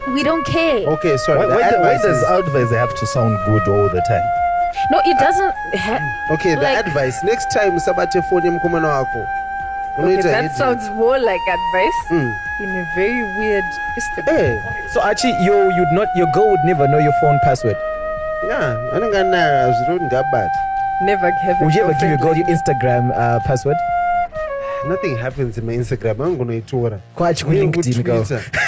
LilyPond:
\new Staff \with { instrumentName = "flute" } { \time 4/4 \tempo 4 = 76 cis''4 dis''4 f''8 dis''8 cis''4 | dis''4 f''4 g''4 gis''4~ | gis''4 g''2.~ | g''2~ g''16 ais''4 gis''8.~ |
gis''2.~ gis''16 f''8.~ | f''16 fis''4 f''4 dis''4.~ dis''16~ | dis''16 f''4 g''2~ g''8.~ | g''2 f''8. dis''16 cis''4 | }